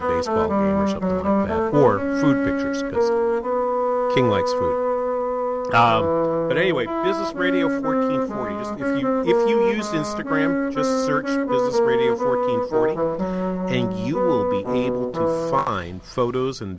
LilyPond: \new Staff \with { instrumentName = "bassoon" } { \time 4/4 \tempo 4 = 123 b8 a8 g4 fis8 g8 a8 b8 | cis'2 ais4 b4~ | b1 | e2 e'4 cis'4 |
c'4 gis4 cis'8 c'8 ais4 | gis4 cis'4 c'4 cis'8 b8 | ais4 b4 dis8 e8 fis4~ | fis4 b4 b,4 e4 | }